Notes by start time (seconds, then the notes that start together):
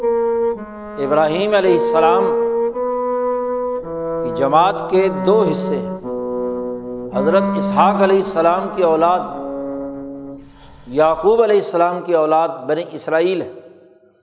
0.00 A#3
0.55 G#3
1.64 A#3
2.71 B3
3.82 E3
4.91 F#3
6.00 B2
7.11 G3
8.20 G#3
9.27 C#3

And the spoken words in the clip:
ابراہیم علیہ السلام کی جماعت کے دو حصے ہیں۔ حضرت اسحاق علیہ السلام کی اولاد، یعقوب علیہ السلام کی اولاد بنی اسرائیل ہے۔